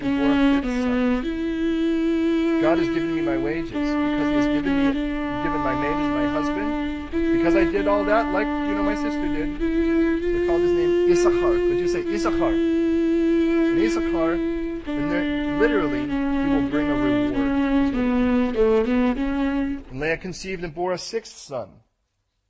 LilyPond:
\new Staff \with { instrumentName = "viola" } { \time 4/4 \tempo 4 = 97 cis'4 b4 e'2~ | e'2 d'4. cis'8 | d'2.~ d'8 e'8~ | e'8 d'2. e'8~ |
e'8 f'2. e'8~ | e'1 | d'2 cis'4 d'4 | cis'4 b4 a8 b8 cis'4 | }